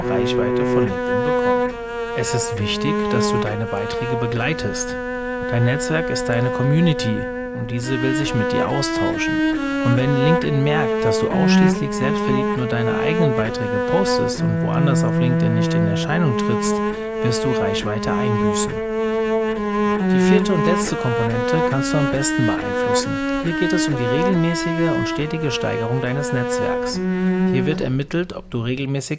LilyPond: \new Staff \with { instrumentName = "cello" } { \time 4/4 \tempo 4 = 69 b,4 b4 ais4 gis4 | ais4 b2.~ | b4 dis'8 b8 e'8 dis'8 cis'8 b8 | a4 fis8 gis4 a4 b8~ |
b8 e2 gis4 a8~ | a8 gis4 a4 gis8 fis8 gis8 | ais8 b8 cis'8 dis'8 b8 cis'8 dis'8 b8 | e'4 ais4 b4 fis4 | }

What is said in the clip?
Reichweite von LinkedIn bekommen. Es ist wichtig, dass du deine Beiträge begleitest. Dein Netzwerk ist deine Community und diese will sich mit dir austauschen. Und wenn LinkedIn merkt, dass du ausschließlich selbstverliebt nur deine eigenen Beiträge postest und woanders auf LinkedIn nicht in Erscheinung trittst, wirst du Reichweite einbüßen. Die vierte und letzte Komponente kannst du am besten beeinflussen. Hier geht es um die regelmäßige und stetige Steigerung deines Netzwerks. Hier wird ermittelt, ob du regelmäßig